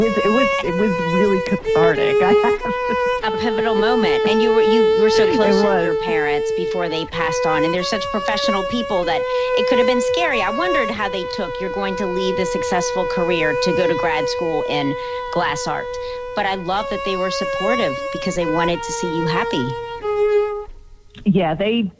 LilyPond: \new Staff \with { instrumentName = "violin" } { \time 4/4 \tempo 4 = 93 cis''4 b'4. a'8 gis'4 | b'4 a'2.~ | a'2. b'4 | cis''2 b'2 |
cis''4 b'2.~ | b'1~ | b'2 cis''2~ | cis''8 b'8 ais'2 gis'4 | }